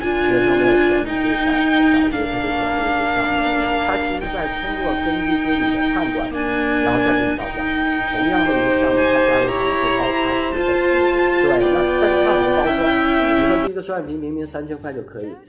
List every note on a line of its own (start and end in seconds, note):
0.00 1.06 D4
0.00 1.04 F4
0.00 8.44 A#4
0.00 1.05 G#5
1.04 2.09 D#4
1.04 2.11 D#4
1.04 2.11 G5
2.11 4.21 A#3
2.11 4.21 D4
2.11 4.20 F5
4.20 6.30 D#4
4.20 6.34 D#4
4.20 6.30 G5
6.30 7.35 A#3
6.30 7.37 D4
6.30 7.39 G#5
7.37 9.47 D#4
7.37 8.44 D#4
7.37 8.96 G5
8.45 10.55 G4
8.45 9.49 C5
8.96 9.47 G#5
9.47 10.52 E4
9.47 10.00 C#5
9.47 10.52 A#5
10.00 11.58 C5
10.52 12.65 F4
10.52 11.60 F4
10.52 11.57 A5
11.60 12.65 B3
11.60 12.66 D5
11.60 13.67 G5
12.65 13.67 C#4
12.65 13.67 E4
12.65 13.67 E5